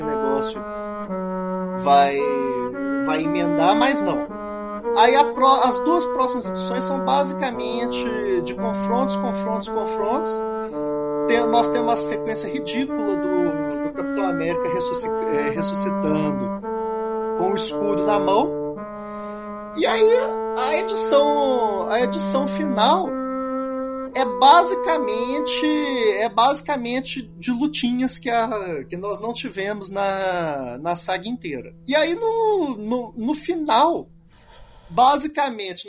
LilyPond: \new Staff \with { instrumentName = "bassoon" } { \time 4/4 \tempo 4 = 56 a8 gis8 fis4 b8 cis'8 d'4 | gis8 ais8 b4 fis4 b,4 | g4 a4 d2 | d'4 cis'8 b8 a8 g4 a8~ |
a8 d4 gis4 a4.~ | a8 g4 c'4 b4.~ | b8 e2.~ e8~ | e1 | }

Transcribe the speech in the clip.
o negócio vai, vai emendar, mas não. Aí pro, as duas próximas edições são basicamente de confrontos, confrontos, confrontos. Tem, nós temos uma sequência ridícula do, do Capitão América é, ressuscitando com o escudo na mão. E aí a edição, a edição final é basicamente é basicamente de lutinhas que, a, que nós não tivemos na, na saga inteira. E aí no, no, no final, basicamente